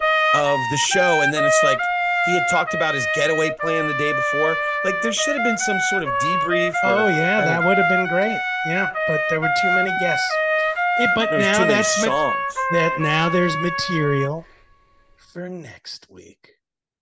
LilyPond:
\new Staff \with { instrumentName = "trumpet" } { \time 4/4 \tempo 4 = 134 dis''4 ais''4 g''4 dis''4 | f''2 dis''2 | d''2.~ d''8 dis''8 | f''8 fis''4 cis''4 dis''8 f''8 fis''8~ |
fis''4 f''4 fis''2 | dis''4 f''4 fis''4 dis''4 | f''4 dis''2 cis''4 | c''4 cis''2. | }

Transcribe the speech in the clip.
of the show, and then it's like he had talked about his getaway plan the day before. Like there should have been some sort of debrief. Or, oh yeah, that would have been great. Yeah, but there were too many guests. It, but there was now that's ma- songs. that now there's material for next week.